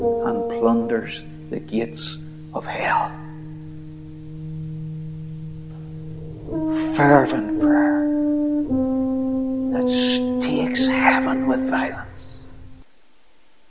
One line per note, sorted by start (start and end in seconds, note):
0.00 1.00 A#3
1.00 6.51 D#3
6.51 7.56 D#4
7.59 8.64 D4
8.68 9.71 C4
9.71 10.77 B3
10.78 11.83 C4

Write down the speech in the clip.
and plunders the gates of hell. Fervent prayer that takes heaven with violence